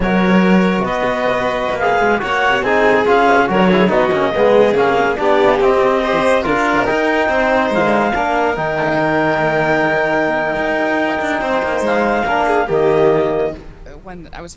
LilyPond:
<<
  \new Staff \with { instrumentName = "clarinet" } { \time 4/4 \tempo 4 = 142 cis''2 dis''2~ | dis''16 f''4 fis''4 gis''4 f''8.~ | f''16 cis''4 dis''2 f''8.~ | f''16 d''4 dis''2 f''8.~ |
f''16 g''2 f''4.~ f''16~ | f''16 g''2.~ g''8.~ | g''1 | f''2 dis''2 | }
  \new Staff \with { instrumentName = "violin" } { \time 4/4 ais'2 b'2~ | b'4~ b'16 cis''4 gis'4.~ gis'16~ | gis'16 ais'8 gis'8 fis'4 gis'4.~ gis'16~ | gis'16 g'2 c''4 ais'8.~ |
ais'4~ ais'16 c''2 ais'8.~ | ais'1~ | ais'2. c''4~ | c''4 ais'8 gis'8 g'2 | }
  \new Staff \with { instrumentName = "trombone" } { \time 4/4 fis'1~ | fis'16 gis'4 fis'4 dis'4 f'8.~ | f'16 fis'8 e'8 dis'8 cis'8 b4 cis'8.~ | cis'16 d'4 c'4 g'4 f'8.~ |
f'16 dis'2. d'8.~ | d'16 dis'2.~ dis'8.~ | dis'1~ | dis'4 d'4 ais2 | }
  \new Staff \with { instrumentName = "cello" } { \time 4/4 fis2 b2 | ais8. gis8 ais4 c'4 cis'8.~ | cis'16 fis4 b8 ais8 gis4 ais8.~ | ais16 b4 c'2 d'8.~ |
d'16 dis'4 c'4 gis4 ais8.~ | ais16 dis2.~ dis8.~ | dis4 dis'4. d'8 c'8 ais8 | gis4 ais4 dis2 | }
>>